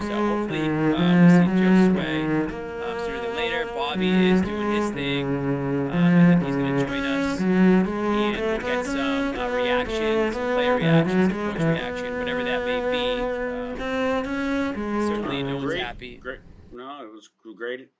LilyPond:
\new Staff \with { instrumentName = "cello" } { \time 4/4 \tempo 4 = 122 gis4 dis4 f4 fis4 | dis4 ais2. | fis4 gis4 cis2 | f4 cis4 cis'4 fis4 |
gis4 a8 b8 cis'4 b4 | a4 b4 e8 fis8 gis8 e8 | b1 | c'4 cis'4 gis4 cis4 | }